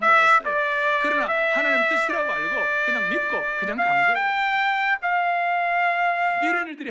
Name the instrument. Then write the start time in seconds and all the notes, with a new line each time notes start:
trumpet
0.01 E5
0.44 D5
1.27 E5
2.09 D5
3.77 F5
4.15 G5
5.02 F5